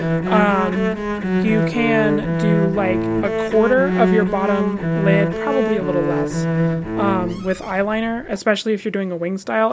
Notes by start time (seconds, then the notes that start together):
0.00 E3
0.22 F#3
0.47 G#3
0.74 A3
0.96 G#3
1.22 F#3
1.49 E3
1.72 D3
2.24 E3
2.76 A2
3.25 A3
3.53 G#3
3.77 F#3
4.26 G#3
4.82 E3
5.31 A3
5.80 D3
6.32 E3
6.83 A2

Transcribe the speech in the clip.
Um, you can do like a quarter of your bottom lid, probably a little less, um, with eyeliner, especially if you're doing a wing style.